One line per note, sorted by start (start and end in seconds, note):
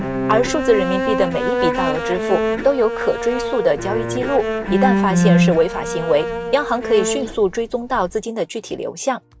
0.00 0.43 C3
0.45 1.32 C4
1.32 1.75 B3
1.75 1.95 C4
1.95 2.15 A#3
2.15 2.58 A3
2.60 3.77 A#3
3.77 4.20 A#2
4.24 4.40 A#3
4.40 4.61 A3
4.67 5.09 G3
5.09 5.52 F3
5.54 6.81 A#3
6.81 7.24 A3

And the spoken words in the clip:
而数字人民币的每一笔大额支付都有可追溯的交易记录，一旦发现是违法行为。央行可以迅速追踪到资金的具体流向。